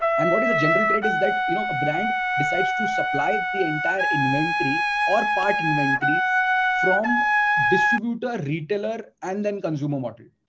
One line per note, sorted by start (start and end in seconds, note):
0.00 1.00 E5
1.02 3.98 F#5
3.98 5.98 G#5
6.00 7.00 F#5
7.03 7.98 G#5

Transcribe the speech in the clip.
And what is a general trade is that you know a brand decides to supply the entire inventory or part inventory from distributor, retailer, and then consumer model.